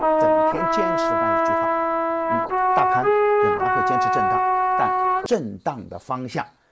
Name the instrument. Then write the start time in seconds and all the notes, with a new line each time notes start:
trombone
0.00 D#4
0.56 E4
2.49 F#4
3.03 G#4
3.59 F#4